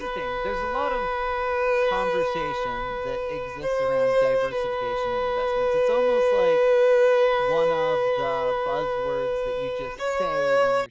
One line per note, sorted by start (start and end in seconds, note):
0.00 3.61 B4
3.61 4.51 C5
4.51 9.96 B4
9.98 10.86 C#5